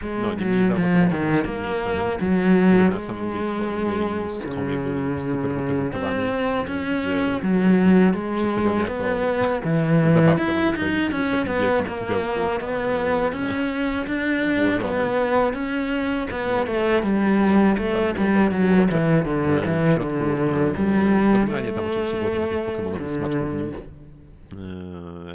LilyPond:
\new Staff \with { instrumentName = "cello" } { \time 4/4 \tempo 4 = 81 gis8 fis8 f8 dis8 ais4 fis4 | gis2 cis2 | c'4 cis'4 fis4 gis4 | b4 e4 e'8 dis'8 cis'8 b8 |
ais4 b4 cis'4 d'4 | b4 cis'4 b8 a8 g4 | a8 g8 fis8 e8 d8 e8 d4 | g4 a2 d4 | }